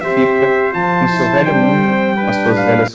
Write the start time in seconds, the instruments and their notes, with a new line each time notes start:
0.00 double bass C4, horn G4, trumpet C5 E5
0.72 double bass F3, horn F4, trumpet A5
1.08 horn E4
1.43 double bass G3, horn D4, trumpet G5
1.81 horn C4
2.16 horn D4, trumpet B4
2.55 trumpet F5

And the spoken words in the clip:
fica no seu velho mundo, com as suas velhas